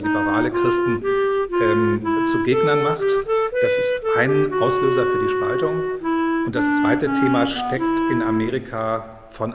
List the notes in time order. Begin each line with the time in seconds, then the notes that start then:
0.00 D#4
0.50 F4
1.01 G4
1.48 F4
2.01 E4
2.49 A4
2.98 G4
3.25 A4
3.51 B4
4.02 A4
4.25 G4
4.49 F#4
6.00 E4
6.52 D4
7.02 C#4
7.52 B3
7.76 E4